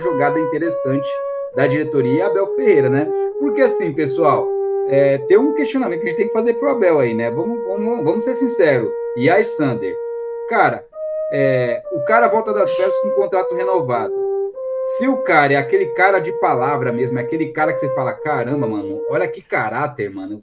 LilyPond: \new Staff \with { instrumentName = "horn" } { \time 4/4 \tempo 4 = 99 b'4 cis''4. b'8 ais'4 | gis'4 g'8 gis'4 g'4.~ | g'8 a'4 ais'2~ ais'8~ | ais'1~ |
ais'2 dis''4. d''8~ | d''8 c''4. b'4 g'4 | c''4. ais'2~ ais'8~ | ais'4 c''4 ais'8 a'8 ais'4 | }